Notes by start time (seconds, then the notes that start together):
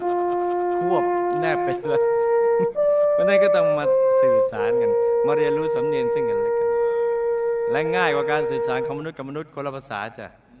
0.00 F4
1.83 A#4
2.75 D5
3.82 C5
4.55 A#4